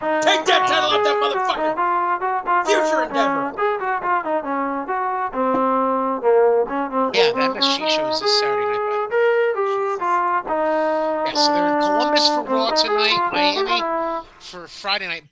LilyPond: \new Staff \with { instrumentName = "trombone" } { \time 4/4 \tempo 4 = 135 dis'4 fis'4 gis'4 fis'8 dis'8 | f'4 fis'8 f'8 dis'4 cis'4 | gis'8 fis'8 f'8 dis'8 cis'4 fis'4 | c'2 ais4 cis'8 c'8 |
ais8 c'8 cis'8 dis'4 gis'4.~ | gis'8 ais'4 g'4 f'4 dis'8~ | dis'4. d'2~ d'8 | c'8 dis'8 gis'8 f'8 d'8 g'16 f'16 e'4 | }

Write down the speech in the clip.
Take that title Um, off that motherfucker. Future endeavor him. Yeah, the MSG show is this Saturday night, by the way. Jesus. Yeah, so they're in Columbus for Raw tonight, Miami for Friday night.